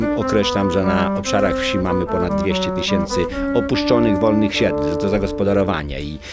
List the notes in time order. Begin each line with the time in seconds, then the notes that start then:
0.00 D4
0.19 C4
0.40 B3
0.82 G3
1.23 C4
1.85 B3
2.06 A3
2.27 G3
2.48 F#3
2.86 G3
3.08 B3
3.30 C#4
3.70 D4
4.53 D3